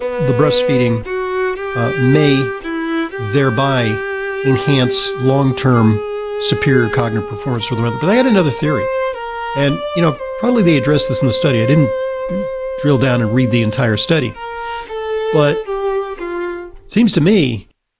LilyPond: \new Staff \with { instrumentName = "violin" } { \time 4/4 \tempo 4 = 115 b2 fis'4 g'4~ | g'4 e'4 g'2~ | g'2. gis'4~ | gis'2~ gis'8 ais'4.~ |
ais'8 c''4 ais'4 d''4 c''8~ | c''1~ | c''2.~ c''8 ais'8~ | ais'8 a'4. g'4 f'4 | }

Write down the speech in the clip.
the breastfeeding uh, may thereby enhance long term superior cognitive performance for the mother. But I had another theory. And, you know, probably they addressed this in the study. I didn't drill down and read the entire study. But it seems to me